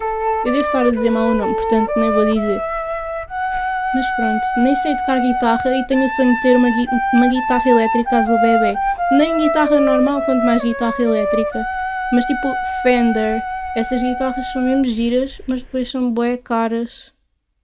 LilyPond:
\new Staff \with { instrumentName = "flute" } { \time 4/4 \tempo 4 = 129 a'4 d''4 b'4 a'4 | d''4 e''2 fis''4~ | fis''1~ | fis''8. a''2 g''4 a''16~ |
a''4~ a''16 g''8 f''4 g''8 f''8 e''16~ | e''8. d''4 e''4 cis''4 d''16~ | d''8. fis''2.~ fis''16~ | fis''1 | }